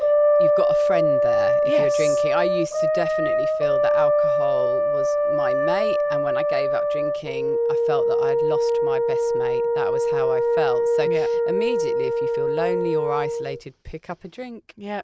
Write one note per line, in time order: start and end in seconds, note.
0.00 2.71 D5
2.71 3.60 D#5
3.60 7.24 D5
7.25 13.62 A#4